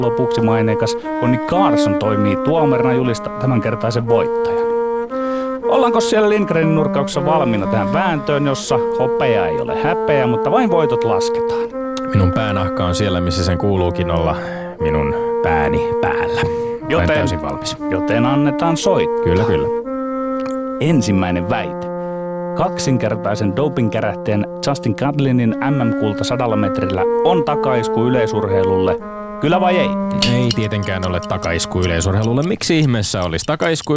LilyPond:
\new Staff \with { instrumentName = "bassoon" } { \time 4/4 \tempo 4 = 59 ais4 dis'8 d'8 c'8 ais8 gis4 | ais4 c'8 ais8 gis8 g8 f8 g8 | gis8 ais4 a4 ais4 c'8~ | c'4. f4 ais4.~ |
ais8 dis'4 d'4 ais4 c'8~ | c'8 f2.~ f8~ | f4 cis'4 c'8 ais8 a4 | ais8 gis8 g4 gis2 | }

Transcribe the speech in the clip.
lopuksi maineikas Konni Carson toimii tuomarina julista tämänkertaisen voittajan. Ollaanko siellä Lindgrenin nurkauksessa valmiina tähän vääntöön, jossa hopea ei ole häpeä, mutta vain voitot lasketaan? Minun päänahka on siellä, missä sen kuuluukin olla minun pääni päällä. Olen joten, täysin valmis. Joten annetaan soittaa. Kyllä, kyllä. Ensimmäinen väite kaksinkertaisen dopingkärähteen Justin Gatlinin MM-kulta sadalla metrillä on takaisku yleisurheilulle, Kyllä vai ei? Ei tietenkään ole takaisku yleisurheilulle. Miksi ihmeessä olisi? Takaisku